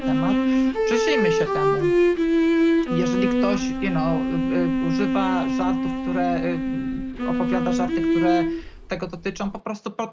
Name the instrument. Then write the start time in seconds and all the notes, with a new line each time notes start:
viola
0.00 C4
0.74 A4
1.45 G4
1.80 F4
2.16 E4
2.86 B3
3.57 C4
7.19 B3
7.88 E4